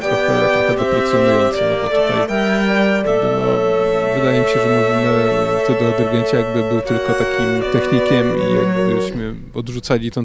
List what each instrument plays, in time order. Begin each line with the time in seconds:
0.00 cello B3, clarinet G4, horn D5, violin G5
0.77 cello C4, horn C5, violin E5
1.51 cello A#3, horn D5, violin D5
1.89 cello A3, clarinet A4
2.27 cello G3, clarinet A#4, horn E5, violin G5
2.67 horn D5
3.03 cello A3, clarinet A4, violin E5
3.41 horn C#5
6.83 cello A#3, clarinet F#4, violin F#5
7.61 cello B3, violin D5
7.97 horn B4
8.35 cello F#3, violin C#5
8.75 horn A#4